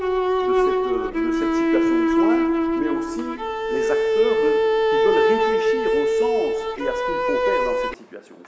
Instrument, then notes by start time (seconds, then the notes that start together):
violin
0.00 F#4
1.12 E4
3.37 A4
6.79 B4